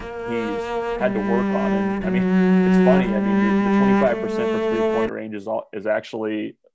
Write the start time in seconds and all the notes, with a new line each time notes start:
0.00 A#3
0.99 G3
2.02 F#3
3.05 G3
4.07 A3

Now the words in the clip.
he's had to work on. And I mean, it's funny. I mean, the, the 25% from three point range is, all, is actually